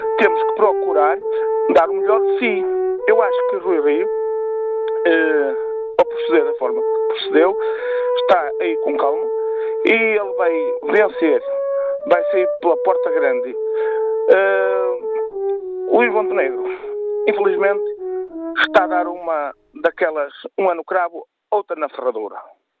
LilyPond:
\new Staff \with { instrumentName = "horn" } { \time 4/4 \tempo 4 = 100 a'4 g'4 a'4 g'4 | fis'4 b'4 a'2~ | a'2 ais'4 a'4 | g'8 a'8 b'4 a'2~ |
a'4 b'4 a'8 b'8 cis''4 | d''4 b'4. a'4. | b'4 a'8 g'8 fis'2 | gis'2 fis'8 e'8 dis'4 | }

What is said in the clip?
temos que procurar dar o melhor de si. Eu acho que Rui Rio, eh, ao proceder da forma que procedeu, está aí com calma e ele vai vencer, vai sair pela porta grande. Luís Montenegro, infelizmente, está a dar uma daquelas, uma no cravo, outra na ferradura.